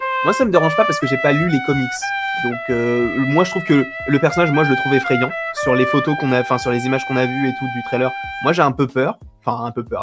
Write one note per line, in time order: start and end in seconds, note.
0.00 0.49 C5
0.53 1.01 D5
1.01 1.48 E5
1.48 1.98 F#5
2.01 2.51 G5
2.51 4.28 E5
4.29 4.53 F5
4.53 5.04 G5
5.04 5.29 F5
5.29 5.54 E5
5.56 6.06 D5
6.06 8.59 G5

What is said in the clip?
moi ça me dérange pas parce que j'ai pas lu les comics. Donc euh, moi je trouve que le personnage, moi je le trouve effrayant sur les photos qu'on a, enfin sur les images qu'on a vues et tout du trailer. Moi j'ai un peu peur, enfin un peu peur.